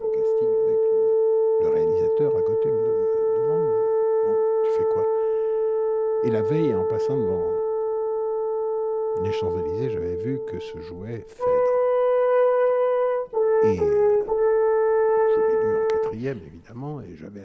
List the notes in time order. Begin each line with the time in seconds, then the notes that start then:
0.00 A4
11.38 B4
13.32 A4
13.77 G#4
14.27 A4